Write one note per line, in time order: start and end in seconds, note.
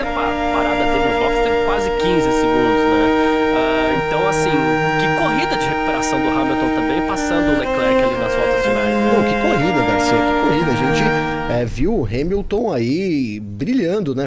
0.00 1.98 A#3
0.00 1.98 D4
0.00 7.63 A#4
0.00 1.97 F5
1.98 3.95 D#4
1.98 9.59 D#4
1.98 8.61 G5
3.95 5.67 D#3
5.68 7.15 D#4
7.15 7.64 D4
7.63 8.13 C4
7.63 9.60 C5
8.14 8.63 A#3
8.61 9.61 G#3
8.61 10.57 F5
9.59 10.59 A#3
9.59 10.57 D4
9.59 11.58 A#4
10.59 11.58 D#3
10.59 11.57 A#3
10.59 11.58 G5